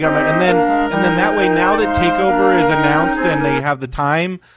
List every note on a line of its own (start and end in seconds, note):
0.00 0.45 C4
0.00 0.45 D#4
0.00 0.46 G4
0.00 0.43 D#5
0.43 0.67 A#3
0.43 0.90 D4
0.43 1.58 A#4
0.43 0.88 F5
0.67 0.89 G#3
0.90 1.13 G3
0.90 2.26 D#4
0.90 1.80 G5
1.13 1.35 F3
1.35 1.80 D#3
1.61 1.71 C5
1.71 1.80 D5
1.80 2.26 G#3
1.80 2.25 C5
1.80 2.70 F5
2.26 2.71 A#3
2.26 2.69 D4
2.26 3.15 A#4
2.69 3.60 D#4
2.69 2.93 D#4
2.69 3.15 G5
2.93 3.15 C#4
3.15 3.38 C4
3.15 3.37 G#4
3.15 3.60 G#5
3.37 3.60 A#3
3.37 3.59 A#4